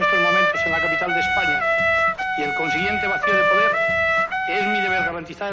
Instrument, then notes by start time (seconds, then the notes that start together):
trumpet
0.00 D5
0.53 E5
1.07 F#5
1.60 E5
2.17 F#5
3.21 D5
3.73 E5
4.30 F#5